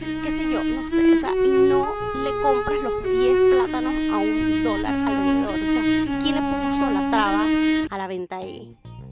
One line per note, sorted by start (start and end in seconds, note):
0.01 0.91 D#4
0.91 1.21 E4
1.26 1.83 F#4
1.83 3.04 G#4
3.04 3.65 F#4
3.66 4.85 D#4
4.85 5.45 C#4
5.48 6.06 D#4
6.06 7.25 C#4
7.25 7.85 D#4